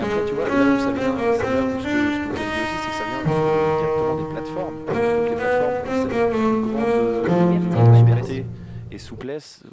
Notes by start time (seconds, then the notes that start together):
0.00 G#3
0.48 C#4
0.96 C4
1.17 A#3
1.42 C4
1.84 D4
2.36 D#4
3.25 D#3
4.93 A#3
5.38 B3
5.85 C4
6.11 A#3
6.32 A3
6.78 A#3
7.27 F3
7.74 A#2